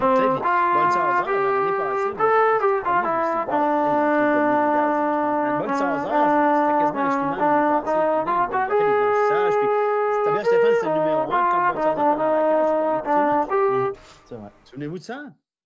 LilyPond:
\new Staff \with { instrumentName = "trombone" } { \time 4/4 \tempo 4 = 138 c'4 f'2 g'4~ | g'4 a'4 g'8 f'8 e'4 | d'1~ | d'4 cis'4 d'2 |
cis'4 d'4 dis'4 f'8 fis'8 | gis'1 | ais'4 dis'4 f'4 dis'8 d'8 | dis'2 d'4 g'4 | }